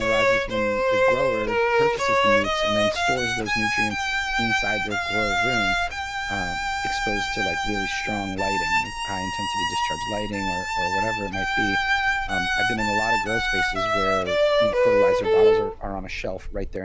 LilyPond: \new Staff \with { instrumentName = "violin" } { \time 4/4 \tempo 4 = 122 cis''4 c''2 ais'4 | cis''4 dis''4 f''8 fis''8 gis''4 | g''2 f''2 | g''1~ |
g''4 a''4 ais''2~ | ais''4 a''2 g''4~ | g''4 fis''4 a''4 fis''4 | e''4 d''4 b'4 a'4 | }